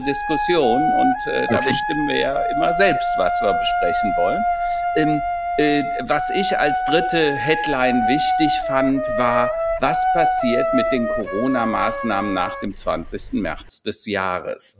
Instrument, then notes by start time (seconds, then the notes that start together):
flute
0.00 G#5
0.60 F#5
1.13 G#5
2.32 F5
6.06 F#5
7.18 G#5
7.78 F#5
8.62 E5
8.93 D#5
9.50 E5
9.82 F#5
10.40 E5
10.94 D#5
11.25 C#5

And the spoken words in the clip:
Diskussion und äh, da bestimmen wir ja immer selbst, was wir besprechen wollen. Ähm, äh, was ich als dritte Headline wichtig fand, war was passiert mit den Corona-Maßnahmen nach dem 20. März des Jahres.